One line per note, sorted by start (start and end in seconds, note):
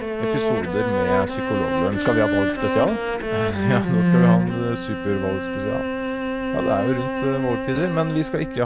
0.00 0.64 A3
0.65 1.28 B3
1.28 1.92 C4
1.94 2.56 D4
2.56 2.88 C4
2.88 3.19 A#3
3.21 3.53 A3
3.53 3.83 G3
3.83 4.47 F3
4.49 8.61 C4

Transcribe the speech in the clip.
episoder med Psykologlunsj. Skal vi ha valgspesial? Ja, da skal vi ha en eh, supervalgspesial. Ja, det er jo rundt valgtider, men vi skal ikke